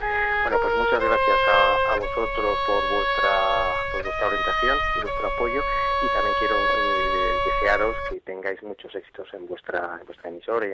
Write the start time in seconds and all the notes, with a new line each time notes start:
0.00 G#4
0.50 A#4
0.99 C5
2.02 C#5
4.03 D#5
5.05 C#5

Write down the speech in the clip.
Bueno, pues muchas gracias a, vosotros por vuestra por vuestra orientación y vuestro apoyo y también quiero eh, desearos que tengáis muchos éxitos en vuestra en vuestra emisora y